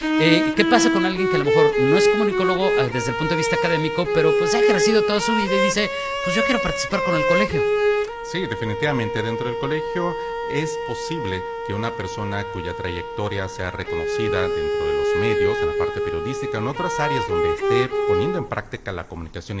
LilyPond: \new Staff \with { instrumentName = "violin" } { \time 4/4 \tempo 4 = 104 dis'4 e'4 fis'8 a'8 gis'4 | fis'8 gis'8 ais'2 gis'4~ | gis'4 ais'8 c''8 cis''2 | c''4 gis'4 ais'2~ |
ais'1~ | ais'1 | gis'1~ | gis'4 ais'4 gis'8 g'8 gis'4 | }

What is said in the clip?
Eh, ¿Qué pasa con alguien que a lo mejor no es comunicólogo ah, desde el punto de vista académico, pero pues ha ejercido toda su vida y dice, pues yo quiero participar con el colegio? Sí, definitivamente. Dentro del colegio es posible que una persona cuya trayectoria sea reconocida dentro de los medios, en la parte periodística, en otras áreas donde esté poniendo en práctica la comunicación